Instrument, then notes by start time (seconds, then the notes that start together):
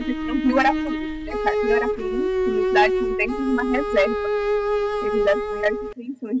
viola
0.00 D#4
1.29 G#4
1.99 F#4
3.28 G#4